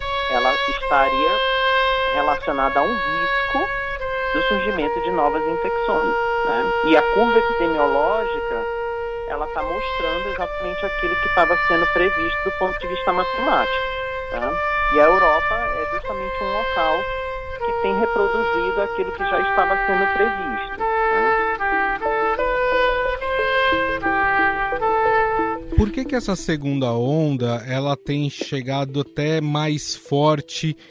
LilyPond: \new Staff \with { instrumentName = "oboe" } { \time 4/4 \tempo 4 = 75 cis''4 c''2 cis''4~ | cis''4 c''4 ais'2~ | ais'1 | c''4 d''2. |
c''2 d''2 | c''2 ais'2 | g'2 a'4 g'8 a'8 | b'4 c''4 g'4 a'4 | }